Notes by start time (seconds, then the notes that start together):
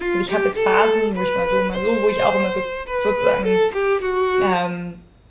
0.00 F4
0.29 G4
0.55 A4
1.15 B4
1.71 C5
2.86 B4
3.43 A4
3.73 G4
4.01 F#4